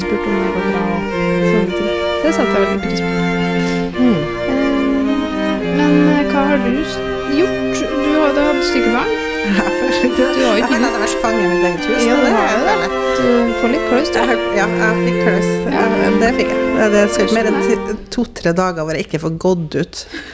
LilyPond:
<<
  \new Staff \with { instrumentName = "violin" } { \time 4/4 \tempo 4 = 107 ais'2 c''4 d''4 | e''4 f''2 d''4~ | d''4 dis''4 d''2 | dis''2. f''4 |
g''4 a''4 ais''2 | a''4 g''8 f''8 e''8 f''8 e''4 | f''8 e''8 d''4 c''2 | ais'4 c''4 d''4 ais'4 | }
  \new Staff \with { instrumentName = "violin" } { \time 4/4 f'4 g'8 ais'4 a'8 ais'4~ | ais'4 a'2 f'4~ | f'4 dis'4 gis'4 g'4~ | g'2 c''4. ais'8~ |
ais'4 c''4 d''4 c''4~ | c''4 d''4 c''2~ | c''4. ais'4. a'4 | g'4 f'2 g'4 | }
  \new Staff \with { instrumentName = "viola" } { \time 4/4 d'2 f'2 | g'4 c'2 ais4~ | ais4 c'2~ c'8 b8 | c'2 g'4 f'4 |
dis'4 f'2 g'4 | f'4 d'4 g'2 | f'1 | d'4 c'4 ais2 | }
  \new Staff \with { instrumentName = "cello" } { \time 4/4 ais8 a8 g4 f4 ais4 | g4 f2 ais,4 | gis4. g8 f4 g4 | c2 c'4 d'4 |
dis'2 d'4 e'4 | f'4 b4 c'4. ais8 | a4 ais4 f2 | g4 a4 ais4 g4 | }
>>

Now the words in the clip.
spurt om det går bra og sånne ting. Det setter jeg veldig pris på. Mm. Ehm, men eh, hva har du gjort? Du hadde hatt syke barn. Jeg føler, Du jeg føler at jeg har vært fange i mitt eget hus. Ja, det det jeg det. Du får litt kløs, du. ja, jeg fikk kløs. Ja. Det fikk jeg. Det, det skal mer enn to-tre dager hvor jeg ikke får gått ut,